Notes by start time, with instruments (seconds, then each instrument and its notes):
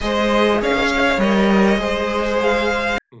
0.01 cello G#3, viola G#4, violin C5 D#5
0.60 cello C#4, violin C#5 F5
1.17 cello G3, viola A#4, violin D#5
1.77 cello G#3, viola G#4, violin C5
2.43 violin F5